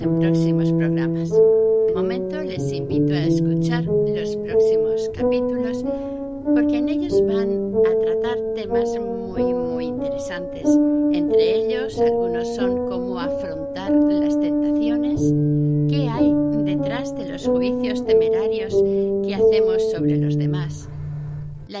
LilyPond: \new Staff \with { instrumentName = "tuba" } { \time 4/4 \tempo 4 = 93 e2 a4 fis4 | cis8 d8 e4 gis4 a4 | b4 cis'4 d'4 g4 | a4. ais4 b4 cis'8~ |
cis'8 d'4 a4 ais4 b8~ | b8 cis'4 d'2 d8~ | d4 d'4 cis'4 b4 | a4 g4 a4 d4 | }